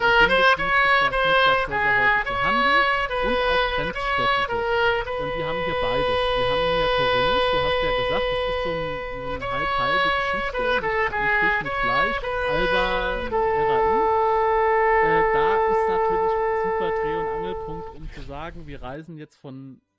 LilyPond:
\new Staff \with { instrumentName = "oboe" } { \time 4/4 \tempo 4 = 107 ais'8 c''8 cis''4 c''4 gis'4 | cis''4. b'4. cis''4 | ais'4 b'2.~ | b'1~ |
b'8. cis''2 b'8 a'8 gis'16~ | gis'8. cis''4 b'2 a'16~ | a'1~ | a'1 | }